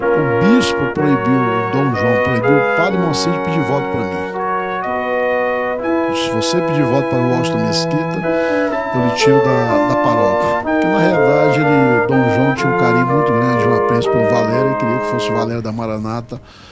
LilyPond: <<
  \new Staff \with { instrumentName = "trumpet" } { \time 4/4 \tempo 4 = 124 ais'2 cis''2 | dis''4 f''4 fis''2~ | fis''4 cis''4 dis''2 | gis''1~ |
gis''2 a''2~ | a''2 g''4 f''4~ | f''4 g''4 f''4 d''4~ | d''4 dis''4 c''2 | }
  \new Staff \with { instrumentName = "horn" } { \time 4/4 f'2 ais'2 | b'2 ais'2~ | ais'2 b'2~ | b'1~ |
b'4 e''4. d''8 cis''4 | d''2 ais'4 c''4 | ais'2 a'4 ais'4~ | ais'2 gis'2 | }
  \new Staff \with { instrumentName = "trombone" } { \time 4/4 cis'2 fis'2~ | fis'4 gis'4 cis'2~ | cis'4 fis'2. | e'1~ |
e'4 b'4 e'4 a'8 g'8 | f'2 dis'2 | d'4 dis'4 f'2~ | f'4 dis'2. | }
  \new Staff \with { instrumentName = "tuba" } { \time 4/4 ais2 fis2 | b4 gis4 fis2~ | fis2 b2 | e'2. e4~ |
e4 e'8 d'8 cis'8 b8 a4 | d'4 ais4 dis'4 a4 | ais4 c'4 f4 ais4 | gis4 g4 gis2 | }
>>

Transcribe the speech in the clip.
o bispo proibiu, Dom João proibiu o padre Moacir de pedir voto para mim. Se você pedir voto para o Washington Mesquita, eu lhe tiro da, da paróquia. Porque na realidade ele, Dom João tinha um carinho muito grande, um apreço pelo Valério e queria que fosse o Valério da Maranata